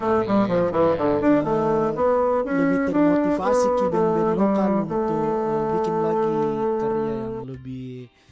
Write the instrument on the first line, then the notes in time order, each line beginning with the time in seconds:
bassoon
0.00 A3
0.27 G3
0.48 F3
0.71 E3
0.97 D3
1.20 D4
1.44 A3
1.95 B3
2.44 C#4
2.91 D4
3.42 B3
3.90 A3
4.36 G3
4.88 A3